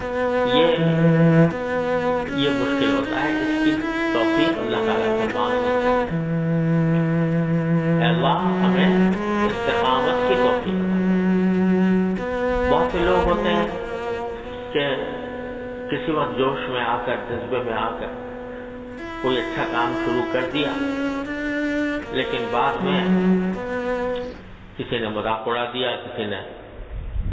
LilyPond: \new Staff \with { instrumentName = "cello" } { \time 4/4 \tempo 4 = 79 b4 e4 b4 cis'4 | dis'4 e'4 a4 b4 | e2. fis4 | gis8 ais8 b4 fis2 |
b4 ais8 gis8 ais4 b4~ | b1~ | b4 e'2 cis'4 | d'4 ais4 fis4 b4 | }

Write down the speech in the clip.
یہ یہ مشکل ہوتا ہے۔ اس کی توفیق اللہ تعالیٰ سے مانگنی چاہیے۔ اے اللہ، ہمیں استقامت کی توفیق عطا بہت سے لوگ ہوتے ہیں کہ کسی وقت جوش میں آ کر، جذبے میں آ کر کوئی اچھا کام شروع کر دیا، لیکن بعد میں کسی نے مذاق اڑا دیا، کسی نے